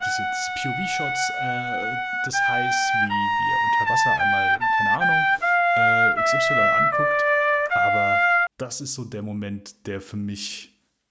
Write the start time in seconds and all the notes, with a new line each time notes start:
0.00 F#5
2.32 G5
3.09 A#5
3.86 A5
4.19 G5
4.59 A5
4.99 G5
5.41 F5
6.16 E5
6.91 D5
7.70 F5